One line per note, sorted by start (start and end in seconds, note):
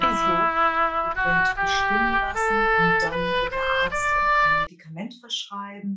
0.00 1.15 E4
1.15 1.54 F#4
1.56 2.34 G4
2.34 3.11 A4
3.11 3.50 B4
3.51 3.90 C5
3.90 4.67 D5